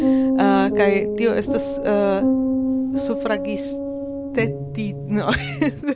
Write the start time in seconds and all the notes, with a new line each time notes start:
0.00 C4
0.69 G#3
1.46 C#4
2.19 C4
2.92 C#4
4.38 C#3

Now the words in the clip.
uh, kai tio estas uh, sufragistetinoj,